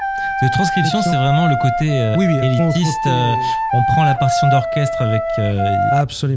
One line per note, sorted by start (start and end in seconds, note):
0.00 0.90 G5
0.90 1.82 F5
1.87 2.79 E5
2.81 3.70 A5
3.70 4.16 G5
4.16 4.60 F5
4.60 5.52 E5
5.57 6.01 F5